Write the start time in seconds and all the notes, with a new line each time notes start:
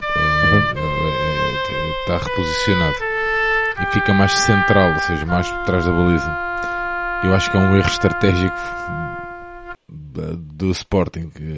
0.01 D5
0.75 C5
2.25 B4
2.99 A4
3.75 G4
5.27 F4